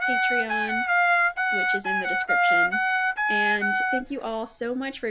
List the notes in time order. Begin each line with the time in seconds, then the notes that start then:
0.00 F#5
0.48 G#5
0.68 F#5
0.88 F5
1.36 F#5
1.83 G#5
2.04 F#5
2.28 F5
2.70 F#5
3.16 G#5
3.60 F#5